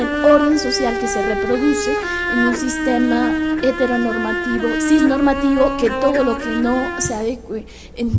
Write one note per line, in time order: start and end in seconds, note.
0.00 0.51 D4
0.51 1.54 G4
1.54 2.02 G#4
2.02 2.54 F4
2.55 3.58 D#4
3.59 4.59 F4
4.59 5.09 D#4
5.09 5.86 C#4
5.88 6.14 C4
6.17 6.40 C#4
6.40 6.63 D#4
6.63 7.14 F4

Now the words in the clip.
en el orden social que se reproduce en un sistema heteronormativo, cisnormativo, que todo lo que no se adecue en